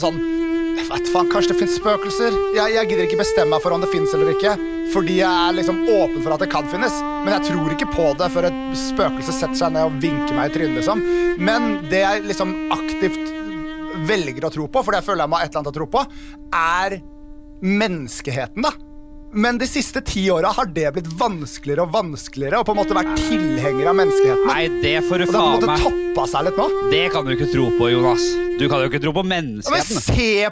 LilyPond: \new Staff \with { instrumentName = "viola" } { \time 4/4 \tempo 4 = 66 e'4 f'4 g'4 a'4 | g'4 e'2 d'4~ | d'4 c'2 d'8 dis'8 | f'8 d'8 dis'2. |
d'1~ | d'1~ | d'4 dis'4 g'4 f'4~ | f'4 g'4 f'2 | }